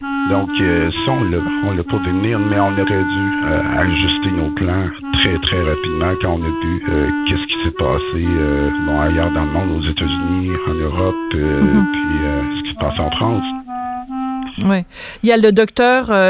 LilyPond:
\new Staff \with { instrumentName = "clarinet" } { \time 4/4 \tempo 4 = 132 cis'4 d'4 e'4 d'4 | cis'4 d'2.~ | d'2. cis'4 | fis'2 e'4 d'4~ |
d'8 e'8 fis'4 d'2~ | d'2 cis'4 fis'4 | e'4 d'2. | a8 b8 c'4 b4 c'4 | }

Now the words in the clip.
Donc, euh, ça, on ne l'a pas venir, mais on aurait dû euh, ajuster nos plans très, très rapidement quand on a vu euh, qu'est-ce qui s'est passé bon, ailleurs dans le monde, aux États-Unis, en Europe, mm-hmm. puis ce qui se passe en France. Oui. Il y a le docteur